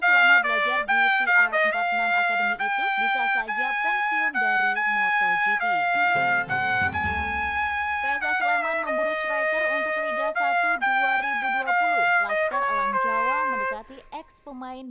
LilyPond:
\new Staff \with { instrumentName = "trumpet" } { \time 4/4 \tempo 4 = 139 f''4 d''4 g''4 f''8 dis''8 | f''2 g''2 | gis''2 fis''4 gis''4~ | gis''4 f''2 fis''4 |
gis''2. fis''8 f''8 | e''8 dis''2.~ dis''8 | f''4 g''4 gis''8 g''8 f''4~ | f''8 dis''8 cis''4 c''2 | }